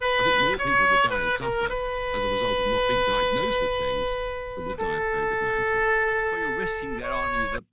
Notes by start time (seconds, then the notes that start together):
0.01 B4
0.58 C#5
1.10 B4
1.41 A#4
1.69 B4
4.78 A4
7.02 C#5